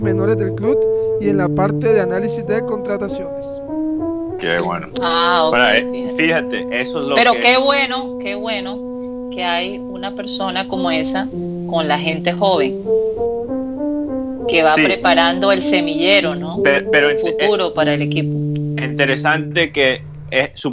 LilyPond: \new Staff \with { instrumentName = "tuba" } { \time 4/4 \tempo 4 = 98 a,4 a4 d4 ais4 | b4 cis'4 dis'8 e'8 fis'8 fis8 | b1~ | b1~ |
b4. c'4 f4.~ | f8 g8 a8 ais8 c'8 d'8 c'8 ais8~ | ais8 c'4 d'4 f8 g8 a8~ | a4 d2. | }